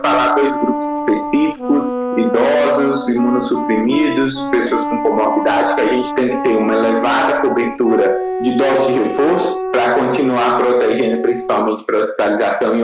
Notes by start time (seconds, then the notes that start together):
0.00 D4
1.56 B3
3.12 C#4
3.51 D4
3.87 E4
4.30 C#4
4.68 D4
6.24 C#4
7.77 F#4